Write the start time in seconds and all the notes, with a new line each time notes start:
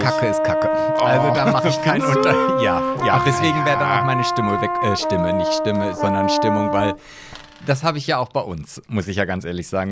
0.00 D#4
1.98 C4
3.00 F4
5.00 D#4
5.96 D4